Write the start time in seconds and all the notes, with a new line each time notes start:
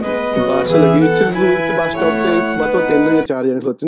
0.00 G#3 B3 B4 D#5
0.34 F#3 F#4
0.67 E3 G#4 E5
1.00 A4 F#5
1.30 E4 B4 G#5
1.93 C#5 F#5
2.00 A3
2.60 B3 D#4 B4